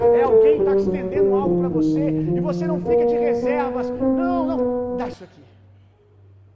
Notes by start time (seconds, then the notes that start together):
0.00 A#3
0.27 A3
0.58 G3
0.85 F#3
1.14 G3
1.43 F3
1.70 D#3
2.26 F3
2.85 A#3
3.41 B3
3.99 C4
4.55 B3